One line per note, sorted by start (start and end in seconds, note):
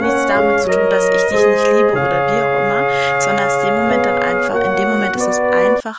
0.00 0.33 A#3
0.00 0.65 C#4
0.00 1.31 C#5
0.00 0.32 F#5
0.32 0.63 G#3
0.32 0.64 F5
0.63 1.28 F#3
0.63 1.32 A#4
0.63 1.95 D#5
1.31 1.93 G#3
1.31 4.52 G#4
1.31 1.93 C5
1.93 3.86 C#3
1.93 5.15 C#5
1.93 4.53 F5
3.88 4.51 B3
4.51 5.15 A#3
4.51 5.80 F#4
4.51 5.18 F#5
5.15 5.79 B3
5.15 5.80 B4
5.15 5.80 D5